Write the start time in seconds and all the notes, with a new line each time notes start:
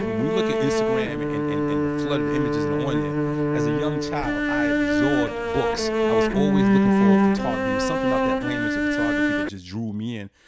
0.00 A3
1.07 D3
4.23 D4
5.27 A#3
5.77 A3
6.33 G3
7.38 C4
8.41 D4